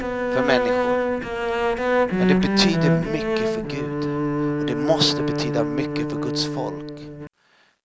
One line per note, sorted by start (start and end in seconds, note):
0.00 1.21 B3
1.22 1.77 A#3
1.77 2.08 B3
2.11 2.41 F#3
2.43 2.72 G3
2.72 3.02 E3
3.05 3.63 A3
3.63 7.27 D3